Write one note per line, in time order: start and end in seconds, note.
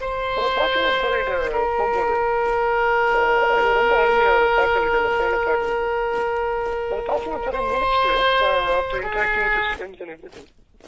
0.00 1.50 C5
1.52 7.52 A#4
7.52 9.02 C5
9.03 9.77 G#4